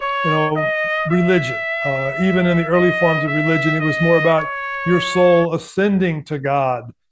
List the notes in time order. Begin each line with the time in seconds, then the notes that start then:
0.00 C#5
0.55 D#5
1.09 E5
2.72 D#5
3.27 E5
3.80 D#5
4.36 C#5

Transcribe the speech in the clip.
you know religion. Uh, even in the early forms of religion, it was more about your soul ascending to God.